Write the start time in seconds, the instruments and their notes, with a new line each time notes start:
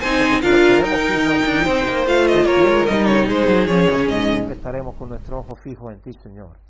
0.00 cello C4, viola D#4, violin C5 G#5
0.42 cello D4, viola F4, violin A#4 F5
0.81 cello D#4, viola D#4, violin G5
1.44 cello D4
1.64 cello C4, violin C5
1.88 cello A#3
2.06 cello A3, viola F4, violin F5
2.27 violin D#5
2.45 cello A#3, violin A#4 C#5
2.67 cello G#3
2.86 cello G3, viola D#4, violin D#5
3.06 violin C#5
3.25 cello G#3, violin G#4 C5
3.47 cello F#3
3.66 cello F3, viola C#4, violin C#5
3.90 cello C#3
4.08 cello G#2, violin D#5